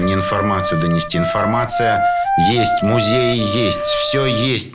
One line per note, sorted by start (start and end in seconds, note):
0.00 1.10 D5
1.12 1.68 E5
1.70 2.24 F5
2.24 2.52 G5
2.55 2.79 F5
2.79 3.35 E5
3.37 4.48 D5